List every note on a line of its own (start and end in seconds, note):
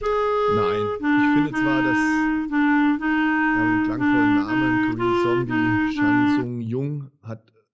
0.01 0.99 G#4
0.99 1.49 D4
1.50 2.48 D#4
2.48 2.98 D4
2.98 3.96 D#4
3.96 4.44 D4
4.44 4.94 D#4
4.96 5.45 F4
5.46 5.93 D#4
5.93 6.43 D4